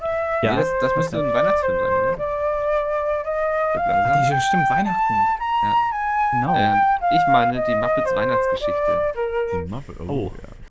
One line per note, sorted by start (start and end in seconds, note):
0.00 0.54 E5
0.55 1.09 C5
1.13 1.62 D5
1.62 2.16 C5
2.18 3.24 D5
3.24 3.76 D#5
3.76 4.30 F5
4.30 4.83 G5
4.84 5.37 A5
5.39 5.91 A#5
5.91 6.45 G#5
6.46 7.00 G5
7.00 7.53 F5
7.54 8.05 D#5
8.05 8.58 C5
8.60 9.14 D5
9.15 9.68 A#4